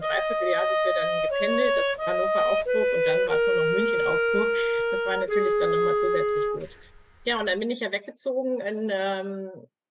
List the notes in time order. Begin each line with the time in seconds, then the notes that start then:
0.00 D#5
1.30 C#5
1.97 D#5
2.65 B4
3.28 A#4
5.27 G#4